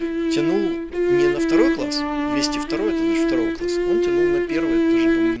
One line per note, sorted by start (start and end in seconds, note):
0.00 0.90 E4
0.92 1.37 F4
1.37 1.78 E4
1.78 2.67 D4
2.67 3.57 E4
3.59 4.48 F4
4.48 5.36 E4